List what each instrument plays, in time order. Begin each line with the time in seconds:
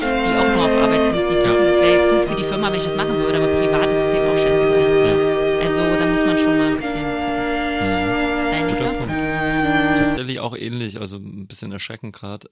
0.00 cello A3, viola C4, violin C5 F5
0.59 violin D#5
1.12 cello A#3, viola F4, violin A#4 D5
2.26 cello D#3, viola G4, violin D#5
5.65 cello D#4
6.79 cello A#3, viola D4, violin F5
9.07 cello D#3, viola D#4, violin G5
9.62 viola D4